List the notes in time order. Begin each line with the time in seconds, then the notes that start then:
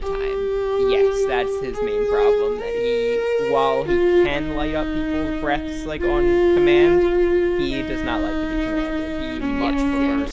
0.02 G4
1.73 G#4
2.59 A#4
3.86 F4
4.31 D#4
5.99 F4
7.70 D#4
9.40 C#4